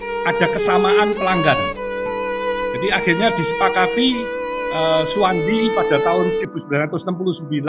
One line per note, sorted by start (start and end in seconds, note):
0.00 0.57 A#4
0.57 1.16 G#4
1.16 1.74 C#5
1.75 2.90 B4
2.90 4.08 A#4
4.10 5.27 B4
5.29 6.45 A4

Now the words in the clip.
Ada kesamaan pelanggan. Jadi akhirnya disepakati uh, Suwandi pada tahun 1969